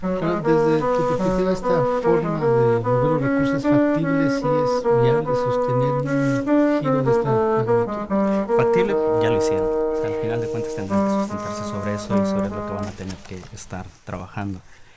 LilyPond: \new Staff \with { instrumentName = "bassoon" } { \time 4/4 \tempo 4 = 149 fis8 gis8 ais4 b4 fis4 | b4 ais8 gis8 ais4 b4 | cis'4 d'4 cis'4 b4 | ais4 b2 cis'4 |
d'4 c'8 ais8 a4 ais8 gis8 | g4 ais4 dis2~ | dis2. g4 | gis2 g4 gis4 | }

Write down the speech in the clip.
desde tu perspectiva, esta forma de mover los recursos es factible, si es viable sostener un giro de esta magnitud. Factible, ya lo hicieron. al final de cuentas tendrán que sustentarse sobre eso y sobre lo que van a tener que estar trabajando.